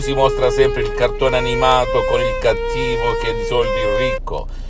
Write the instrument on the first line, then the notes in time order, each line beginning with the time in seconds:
violin
0.01 G#4
1.19 A#4
1.82 C5
2.42 A#4
3.60 C5